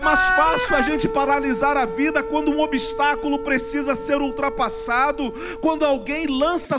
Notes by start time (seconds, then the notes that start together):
0.02 F#4
0.45 B4
0.67 G4
0.89 A4